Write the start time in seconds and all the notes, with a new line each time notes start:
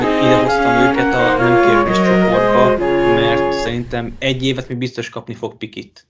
0.00 C4 D#4 G#4 D#5
0.47 C#4 F5
0.93 A#3 A#4 F#5
1.16 D#4 C5
1.38 F4 C#5 F5
1.63 G#3
1.85 F#3 A#4 D#5
2.05 C5
2.19 A#4
2.32 G#3 G#4 C5
2.58 F#4
2.76 C#3 F4 G#4 C#5